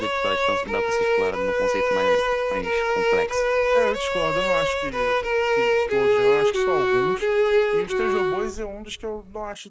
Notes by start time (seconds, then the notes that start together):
0.00 C#5
0.67 A#4
1.32 B4
2.62 A#4
3.28 B4
3.93 C#5
4.91 B4
5.23 A#4
5.88 G#4
6.54 F#4
7.20 G#4
7.88 F#4